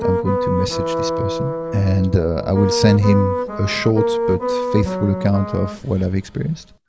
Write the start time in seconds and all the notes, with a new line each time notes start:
0.00 A#3
0.23 B3
0.68 E3
2.53 A#3
3.00 B3
3.47 G#3
3.94 A#3
4.38 B3
4.84 F#3
5.31 G#3